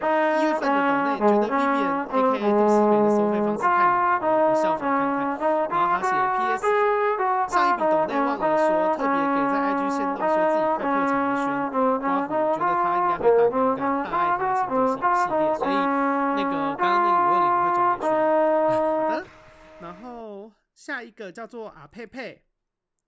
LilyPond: \new Staff \with { instrumentName = "trombone" } { \time 4/4 \tempo 4 = 100 dis'4 cis'4 gis8 cis'4 c'8 | gis2 f'4 dis'4 | cis'4 dis'8 f'8 fis'4 gis'4 | fis'8 f'8 dis'8 cis'8 dis'4 cis'4~ |
cis'4 dis'4 cis'4. c'8 | cis'8 dis'8 f'4 ais8 c'8 cis'8 f'8 | fis'8 c'8 f'8 dis'8 cis'2 | f'2 dis'2 | }